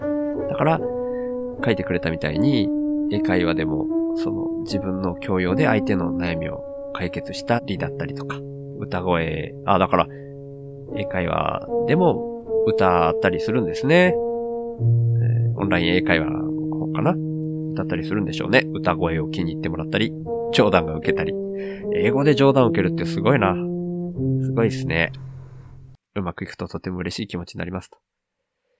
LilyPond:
\new Staff \with { instrumentName = "tuba" } { \time 4/4 \tempo 4 = 77 d'8 cis'8 b4 cis'4 d'4 | dis'4 e'4 cis'4 c'4 | cis'2 cis2~ | cis2 cis'4 ais4 |
a2 ais4 ais,4 | dis1~ | dis2 ais4 g4 | gis4 e4 f4 c4 | }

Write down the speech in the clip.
だから、書いてくれたみたいに、英会話でも、その自分の教養で相手の悩みを解決したりだったりとか、歌声、あ、だから、英会話でも歌ったりするんですね。えーオンライン英会話の方かな歌ったりするんでしょうね。歌声を気に入ってもらったり、冗談が受けたり。英語で冗談を受けるってすごいな。すごいですね。うまくいくととても嬉しい気持ちになりますと。